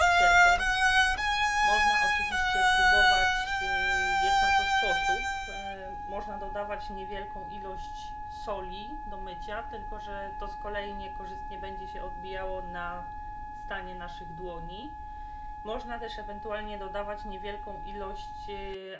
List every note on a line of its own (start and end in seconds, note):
0.00 0.58 F5
0.58 1.16 F#5
1.17 2.31 G#5
2.31 3.45 F#5
3.45 5.74 G5
5.74 18.72 G#5